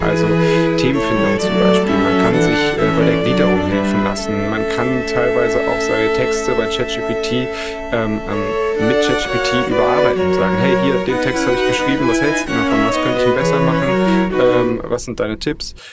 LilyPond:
<<
  \new Staff \with { instrumentName = "violin" } { \time 4/4 \tempo 4 = 130 b'2 cis''4 d''4 | e''4 fis''4 e''8 d''4. | e''1~ | e''1~ |
e''2. fis''4~ | fis''4 d''4 cis''2 | fis''2 gis''4 fis''8 e''8 | dis''4 cis''2 b'4 | }
  \new Staff \with { instrumentName = "violin" } { \time 4/4 gis'2 a'2~ | a'1 | b'4 a'2.~ | a'1~ |
a'2 cis''4 d''4 | cis''4 b'4 ais'2 | b'2. cis''4~ | cis''8 b'4. ais'4 fis'4 | }
  \new Staff \with { instrumentName = "viola" } { \time 4/4 e'2. a4 | cis'4 d'4 cis'4 d'4~ | d'4 cis'2.~ | cis'1~ |
cis'2 a'2 | fis'1 | dis'8 e'8 fis'8 dis'8 e'8 dis'8 cis'4 | dis'8 fis'8 gis'8 cis'8 fis'8 e'8 dis'4 | }
  \new Staff \with { instrumentName = "cello" } { \time 4/4 e2 a8 g8 fis4 | g8 fis8 e8 d8 e4 fis4 | g4 a2.~ | a1~ |
a2. d'4 | ais4 b4 fis2 | b8 cis'8 dis'8 b8 e'4 ais4 | b4 e4 fis4 b,4 | }
>>